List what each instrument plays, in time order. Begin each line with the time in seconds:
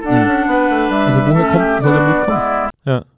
0.00 bassoon D4, clarinet D4, oboe A4, flute F#5
0.26 bassoon C#4
0.46 bassoon B3, oboe B4
0.69 bassoon A3
0.89 bassoon G3, flute E5
1.34 bassoon A3, clarinet C#4, oboe A4
1.58 oboe G4
1.79 bassoon B3, clarinet D4, oboe F#4, flute D5
2.26 bassoon G#3, clarinet B3, oboe E4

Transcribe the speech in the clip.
Mhm. Also woher kommt, soll der Mut kommen? Ja.